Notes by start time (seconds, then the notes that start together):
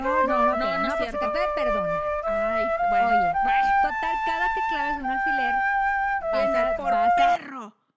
0.03 C5
0.27 D5
0.52 E5
1.12 D5
2.22 E5
2.77 F5
3.33 G5
3.88 A5
5.02 G5
6.21 E5
6.83 F5